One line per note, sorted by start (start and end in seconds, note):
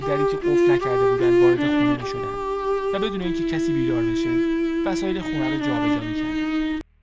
0.01 0.41 G4
0.42 0.80 F4
0.80 1.19 G4
1.19 1.57 F4
1.57 1.97 D4
2.01 3.21 G4
3.23 5.21 E4
5.21 5.60 D#4
5.60 6.00 D4
6.01 6.81 D#4